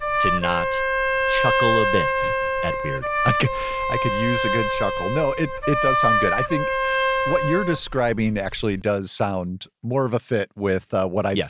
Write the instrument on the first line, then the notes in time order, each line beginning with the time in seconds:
oboe
0.00 D5
0.41 C5
3.01 D5
3.43 C5
5.61 D5
6.48 C5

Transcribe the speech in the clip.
to not chuckle a bit at weird. I could I could use a good chuckle. No, it it does sound good. I think what you're describing actually does sound more of a fit with uh, what I Yes.